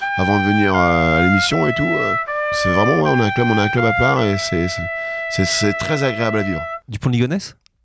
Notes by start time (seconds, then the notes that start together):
0.00 G5
0.73 F5
1.50 E5
2.26 D5
3.04 G5
3.77 F5
4.16 E5